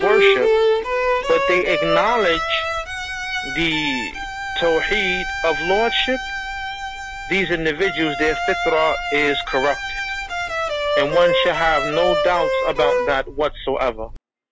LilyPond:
\new Staff \with { instrumentName = "violin" } { \time 4/4 \tempo 4 = 146 g'4 a'4 b'4 cis''4 | d''4 e''2 fis''4~ | fis''4 a''4 g''2~ | g''1~ |
g''2. f''4~ | f''2. g''4~ | g''4 f''8 e''8 d''4 c''4 | e''4 d''4 c''4 b'4 | }